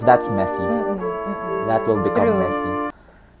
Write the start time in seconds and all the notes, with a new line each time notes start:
0.00 A#3 D4 F4 D5
0.49 G4
0.98 A3 E4 A4 C#5
1.46 G3
1.94 F3 F4 D5
2.44 D4